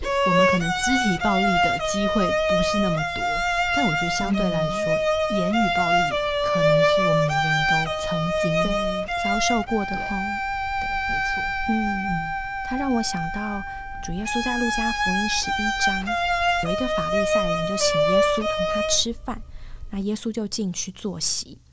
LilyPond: \new Staff \with { instrumentName = "violin" } { \time 4/4 \tempo 4 = 101 cis''4 fis''4 f''4 dis''4~ | dis''4 f''2~ f''16 dis''8.~ | dis''4~ dis''16 f''4 d''4.~ d''16~ | d''16 g''4 dis''2 f''8.~ |
f''16 g''2.~ g''8.~ | g''1 | gis''2 g''4 f''4 | dis''2 d''4 dis''4 | }